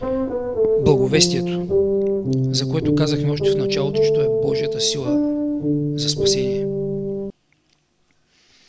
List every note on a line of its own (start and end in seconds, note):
0.01 0.29 C4
0.29 0.55 B3
0.55 0.81 A3
0.81 1.09 G3
1.12 1.68 F3
1.69 2.24 G3
2.24 2.80 C3
2.82 3.38 D3
3.39 3.92 G3
3.92 5.04 A3
5.05 5.60 D4
5.60 6.16 D3
6.18 7.30 G3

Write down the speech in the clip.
благовестието, за което казахме още в началото, че то е Божията сила за спасение.